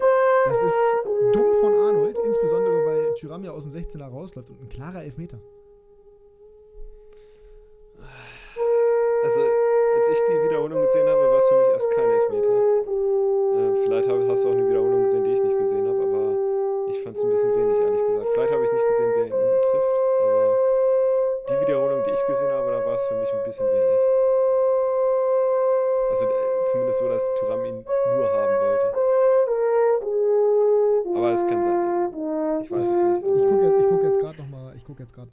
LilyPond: \new Staff \with { instrumentName = "horn" } { \time 4/4 \tempo 4 = 56 c''8 ais'8 gis'4 ais'4 gis'4~ | gis'1 | ais'2 c''4 ais'8 gis'8 | g'1 |
gis'4 ais'4 c''2 | cis''2 c''2~ | c''2 cis''4 c''8 ais'8 | gis'4 f'4 dis'8 f'8 g'4 | }